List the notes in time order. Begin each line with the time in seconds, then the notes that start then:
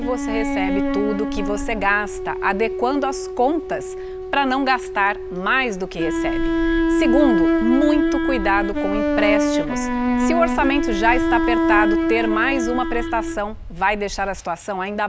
0.00 C#4
1.85 F#4
5.97 E4
8.74 D4
9.68 B3
10.60 E4